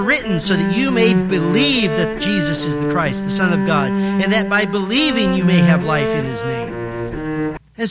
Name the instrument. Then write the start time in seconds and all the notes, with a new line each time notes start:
cello
0.00 B3
0.21 A3
0.44 G3
0.87 F#3
1.29 D3
1.74 A3
2.18 D4
2.58 D3
3.04 G3
4.96 C4
5.39 F3
5.81 A3
6.24 A#3
6.69 A#2
7.14 D#3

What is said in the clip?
written so that you may believe that Jesus is the Christ, the Son of God, and that by believing you may have life in His name. And